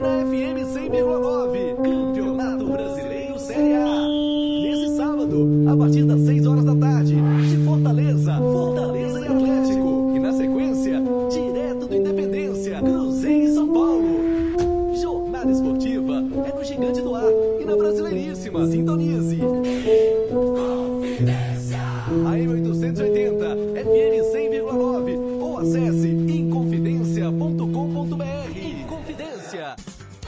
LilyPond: \new Staff \with { instrumentName = "tuba" } { \time 4/4 \tempo 4 = 68 c'4 b4 c'4 cis'4 | d'2 d2~ | d4. b4 c'4.~ | c'8 b4 g4 c'8 d'8 e'8~ |
e'8 f'4 c'4 cis'8 b8 a8 | gis8 fis8 e4 b8 a8 b4 | b,4 e4 gis4 a4 | b4 e2. | }